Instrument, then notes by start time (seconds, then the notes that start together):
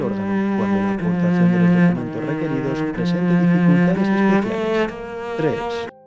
cello
0.00 G3
1.00 F3
1.95 D#3
2.96 F3
3.97 G3
4.43 A3
4.89 A#3